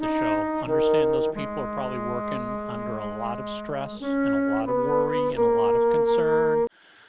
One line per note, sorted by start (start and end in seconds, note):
0.00 0.66 D#4
0.66 1.33 D#3
1.35 3.99 G#3
3.99 4.65 C#4
4.65 5.32 B3
5.36 6.67 A#3